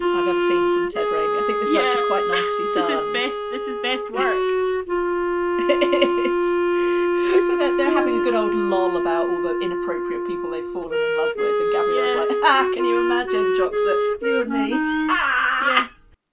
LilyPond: \new Staff \with { instrumentName = "clarinet" } { \time 4/4 \tempo 4 = 127 f'2 gis'2~ | gis'1~ | gis'8. fis'4. f'4.~ f'16~ | f'1~ |
f'1~ | f'2. ais'4 | gis'2~ gis'8 fis'8 f'4 | fis'4 gis'4 ais'8 cis'8 dis'4 | }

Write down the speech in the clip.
I've ever seen from Ted Raimi. I think this is actually quite nicely This done. is best this is best work. it is. just So they're, they're having a good old lol about all the inappropriate people they've fallen in love with, and Gabrielle's Yeah. like, "Ah, can you imagine, Joxer, you and me?" Ah! Yeah.